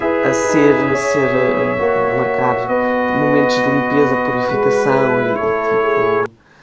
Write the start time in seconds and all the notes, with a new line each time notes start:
0.00 E4 G#4 B4 E5
0.44 D#4
0.90 C#4 C#5
1.31 B3
1.78 A#3 F#4
2.68 B3 B4 D#5
4.48 G#3 B4
4.90 E4
5.35 A3 A4 C#5
5.83 G#4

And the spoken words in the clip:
a ser, ser a, a marcar momentos de limpeza, purificação e, e tipo.